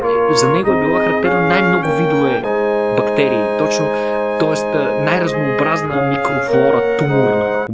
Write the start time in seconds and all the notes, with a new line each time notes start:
0.00 A#3 F4 A#4 C#5
0.62 C4 D#4 G#4 D#5
1.22 C#4 F5
1.82 A#3 A#4 G5
2.42 G#3 D#4 C5 G#5
5.26 G#4 D#5
5.90 C#4 C#5 F5
6.46 A#3 A#4 F#5
7.07 G#3 D#4 C5